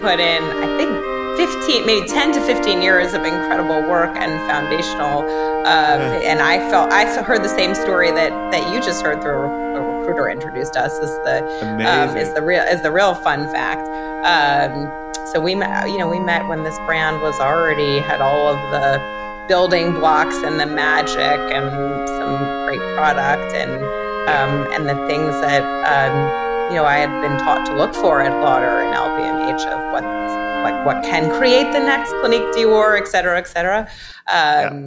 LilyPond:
<<
  \new Staff \with { instrumentName = "flute" } { \time 4/4 \tempo 4 = 58 dis''2 f''4 g''4 | gis''4 g''4 f''4 dis''4 | f''2 g''2~ | g''2. ais''4 |
gis''1 | fis''4 f''4 dis''2 | f''4 g''4 gis''4 f''4 | g''4 f''2 dis''4 | }
  \new Staff \with { instrumentName = "oboe" } { \time 4/4 ais'4 c''4 ais'2 | c''4 ais'4. gis'8 g'4 | c''4 ais'2.~ | ais'1 |
c''2. cis''4 | dis''4 cis''2 c''4 | cis''2 c''4 ais'4~ | ais'4 c''4 ais'2 | }
  \new Staff \with { instrumentName = "clarinet" } { \time 4/4 g'2 f'4 dis'4~ | dis'2 d'4 dis'4~ | dis'4 d'4 dis'2~ | dis'1~ |
dis'2. f'4 | gis'2 ais'4 gis'4~ | gis'4 ais'4 dis'4 f'4 | dis'4. d'16 c'16 d'4 g'4 | }
  \new Staff \with { instrumentName = "bassoon" } { \time 4/4 dis'8 d'8 c'4 d'4 dis'4 | gis4 dis4 ais4 c'8 ais8 | gis4 ais4 dis2~ | dis4 dis'2 g4 |
gis2. cis'4 | c'4 cis'4 fis4 gis4 | cis'4 ais4 c'4 d'4 | dis'4 gis4 ais4 dis4 | }
>>